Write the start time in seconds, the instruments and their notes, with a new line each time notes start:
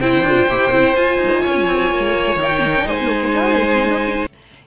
0.00 cello C4, viola E4, violin C5 G5
0.22 cello D4, viola F4
0.48 cello E4, viola G4
0.70 cello C4, viola E4
0.95 cello F4, viola F4, violin G#5
1.17 cello D#4
1.42 cello C#4, violin C#5
1.66 cello C4
1.90 cello A#3
2.36 cello D#3, viola D#4
2.42 violin G5
2.85 cello G#3, violin C5 G#5